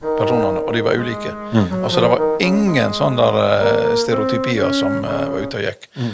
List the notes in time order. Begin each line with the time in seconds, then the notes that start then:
0.02 D#3
0.96 G#3
1.69 F#3
1.90 F3
2.16 D#3
2.39 C#3
2.65 G#3
3.59 A#3
4.10 C4
4.54 C#4
5.03 C#3